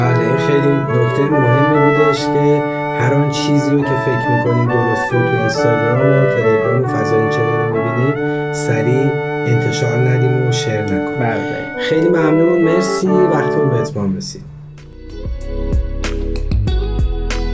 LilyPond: <<
  \new Staff \with { instrumentName = "trumpet" } { \time 4/4 \tempo 4 = 138 b'2 cis''4 d''4 | e''4 fis''2.~ | fis''8. a''4. b''8 a''4 g''16~ | g''8. fis''4 e''2 d''16~ |
d''4.~ d''16 e''4 fis''4~ fis''16~ | fis''1~ | fis''1 | e''2 d''2 | }
  \new Staff \with { instrumentName = "horn" } { \time 4/4 gis'2 a'2~ | a'1~ | a'2~ a'8. d''8 cis''8 b'16~ | b'16 cis''8 d''2 cis''4 a'16~ |
a'1~ | a'1~ | a'2. b'4~ | b'4 a'8 g'8 fis'2 | }
  \new Staff \with { instrumentName = "trombone" } { \time 4/4 e'2. d'4~ | d'8 cis'8 d'2.~ | d'8. e'4 d'8 e'8 fis'4 g'16~ | g'8. a'4 b'4 a'8 g'8 fis'16~ |
fis'4.~ fis'16 cis'4 d'4~ d'16~ | d'1~ | d'1~ | d'4 cis'4 a2 | }
  \new Staff \with { instrumentName = "tuba" } { \time 4/4 e2 a8 g8 fis8 d8 | a4 d2~ d8. d'16~ | d'8. cis'4 d'4 b4 e16~ | e8. d4 g4 a4 d16~ |
d4.~ d16 a4 d4~ d16~ | d1~ | d4 d'4. cis'8 b8 a8 | g4 a4 d2 | }
>>